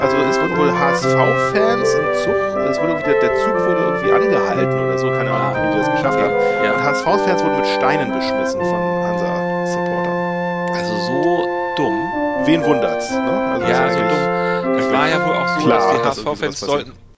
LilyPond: <<
  \new Staff \with { instrumentName = "trumpet" } { \time 4/4 \tempo 4 = 119 c''4. d''8 e''4 d''4~ | d''4 e''2 d''4~ | d''4 e''2 g''4 | f''2 g''2~ |
g''4 a''2.~ | a''1~ | a''4 g''2 f''4~ | f''4 e''4 f''4 d''4 | }
  \new Staff \with { instrumentName = "horn" } { \time 4/4 g'4 a'8 b'8 c''4 b'8 c''8 | d''2 c''2 | b'4 c''2.~ | c''2 b'2 |
c''1~ | c''1 | d''2 c''2~ | c''2. ais'4 | }
  \new Staff \with { instrumentName = "trombone" } { \time 4/4 e'4 f'4 g'2~ | g'4. e'8 a'2 | g'2~ g'8 f'8 dis'8 d'8 | c'8 b8 c'4 d'2 |
e'4 f'2.~ | f'1~ | f'2 e'4 a'4~ | a'4 g'4 f'2 | }
  \new Staff \with { instrumentName = "tuba" } { \time 4/4 c'4 f4 c4 g8 a8 | b8 g8 c'8 b8 a8 g8 f4 | g4 c2 dis4 | gis2 g2 |
c'4 f2.~ | f2 f'4. e'8 | d'8 c'8 ais4 c'4 f4~ | f4 c'4 f4 ais4 | }
>>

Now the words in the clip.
also es wurden wohl HSV-Fans im Zug, es wurde irgendwie, der, der Zug wurde irgendwie angehalten oder so, keine Ahnung, Ah, wie die das geschafft okay. haben. Ja. Und HSV-Fans wurden mit Steinen beschmissen von Hansa-Supportern. Also so dumm. Wen wundert's, ne? Also ja, ist so dumm. Es war ja wohl auch so, klar, dass die HSV-Fans sollten,